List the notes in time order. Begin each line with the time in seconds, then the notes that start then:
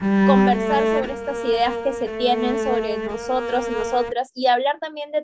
0.00 G3
0.52 A3
1.05 A#3
2.06 A3
3.09 A#3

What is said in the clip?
conversar sobre estas ideas que se tienen sobre nosotros y nosotras y hablar también de